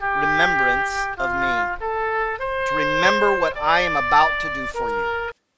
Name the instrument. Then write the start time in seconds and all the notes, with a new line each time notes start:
oboe
0.00 G4
1.17 F4
1.80 A4
2.39 C5
3.55 D5
4.74 A#4